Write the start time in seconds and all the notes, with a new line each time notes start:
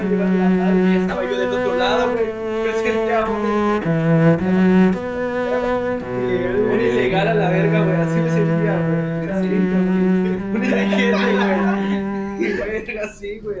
0.00 F#3
1.11 B3
2.17 A3
3.27 G#3
3.84 E3
4.40 F#3
4.93 B3
6.01 B2
7.10 E3
9.30 F#3
10.37 G3